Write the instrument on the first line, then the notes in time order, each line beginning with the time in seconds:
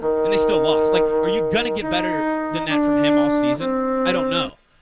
bassoon
0.00 D#3
1.81 D#4
2.68 D4
3.58 C4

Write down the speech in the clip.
and they still lost. Like, are you going to get better than that from him all season? I don't know.